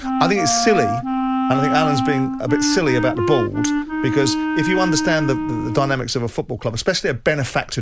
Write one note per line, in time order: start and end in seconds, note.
0.00 0.34 C4
0.34 1.01 A#3
1.01 2.41 C4
2.45 2.80 D4
2.82 3.14 D#4
3.14 3.49 F4
3.49 3.84 D4
3.86 5.94 D#4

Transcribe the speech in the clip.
I think it's silly And I think Alan's being a bit silly about the board because if you understand the, the, the dynamics of a football club, especially a benefactor